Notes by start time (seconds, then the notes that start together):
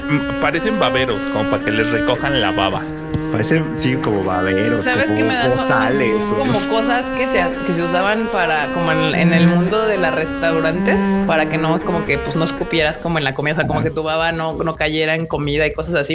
0.00 C#4
0.55 C4
1.11 C#4
1.61 D4
2.17 D#4
2.73 D#3
4.31 D4
4.81 D#4
5.38 C4
5.91 G#3
6.47 C#4
7.00 C4
7.54 C#4
7.79 C4
8.05 A#3
8.60 C4
9.12 F3
9.70 A#3
9.94 C4
10.22 C#4
10.75 G3
11.27 D#3
11.82 G#3
12.07 A#3
12.34 C#4
12.61 A#3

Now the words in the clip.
Mm, parecen baberos, como para que les recojan la baba. Parecen, sí, como baberos, ¿Sabes como qué me da? bozales. como cosas que se, que se usaban para, como en, el mundo de los restaurantes, para que no, como que pues no escupieras como en la comida, o sea, como que tu baba no, no cayera en comida y cosas así.